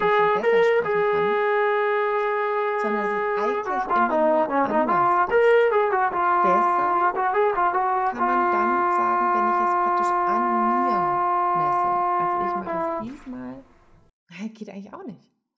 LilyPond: \new Staff \with { instrumentName = "trombone" } { \time 4/4 \tempo 4 = 147 gis'4 ais'4 gis'2~ | gis'1~ | gis'4 fis'8 f'8 dis'4 cis'8 dis'8 | f'4 ais'4 gis'8 fis'8 f'4~ |
f'4. fis'8 gis'8 f'8 fis'4 | f'1~ | f'1~ | f'2. e'4 | }